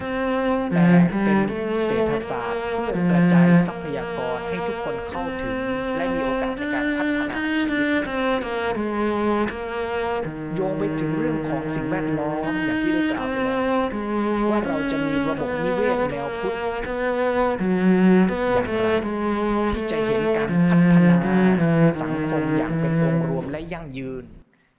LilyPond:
\new Staff \with { instrumentName = "cello" } { \time 4/4 \tempo 4 = 82 c'4 f8 g8 a4 ais4 | f4 ais2 c'4~ | c'4 d'4 dis'8 d'8 c'8 ais8 | gis4 ais4 dis2~ |
dis4 dis'4 c'4 gis4 | cis'4 b4 ais4 b4 | fis4 b8 a8 gis4 a4 | f4 fis8 e8 dis4 e4 | }